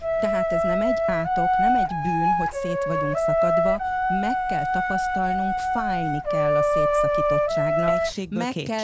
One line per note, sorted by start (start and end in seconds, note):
0.00 1.24 E5
1.24 1.86 F#5
1.88 2.50 G#5
2.52 3.14 C#5
3.14 3.77 E5
3.77 6.24 F#5
6.24 7.47 D5
7.47 8.09 E5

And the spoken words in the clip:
Tehát ez nem egy átok, nem egy bűn, hogy szét vagyunk szakadva, meg kell tapasztalnunk, fájni kell a szétszakítottságnak. Egységből meg kétségbe.